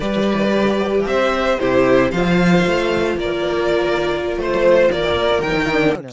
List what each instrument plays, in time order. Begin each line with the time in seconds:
0.00 cello G3, viola G4, violin B4 D5
1.05 cello C4, violin C5 E5
1.59 cello C3, viola E4, violin G4 C5
2.11 cello F3, viola F4, violin C5 F5
2.66 cello A3
3.16 cello A#3, violin A#4 D5
4.36 cello A3, violin C5
4.91 cello A#3, violin A#4 D5
5.41 cello D#3, viola D#4, violin G5
5.72 viola D4